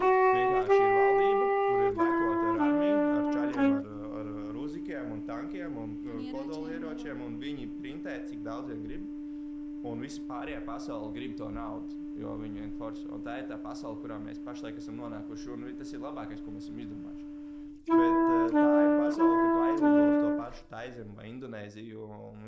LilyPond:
\new Staff \with { instrumentName = "saxophone" } { \time 4/4 \tempo 4 = 94 fis'4 g'2 e'4 | d'4. cis'8 d'2~ | d'1~ | d'1~ |
d'1~ | d'1~ | d'1 | e'4 d'4 e'4 d'4 | }